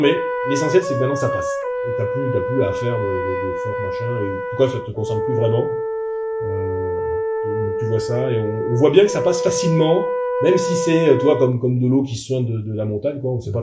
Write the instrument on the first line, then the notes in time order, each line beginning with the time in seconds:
horn
0.01 B4
0.81 C#5
1.62 B4
4.95 A4
9.05 B4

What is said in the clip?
mais l'essentiel c'est que maintenant ça passe et t'as plus t'as plus à faire d'efforts de, machin et en tout cas ça te concerne plus vraiment donc tu vois ça et on, voit bien que ça passe facilement même si c'est toi comme comme de l'eau qui se de, de, la montagne quoi on sait pas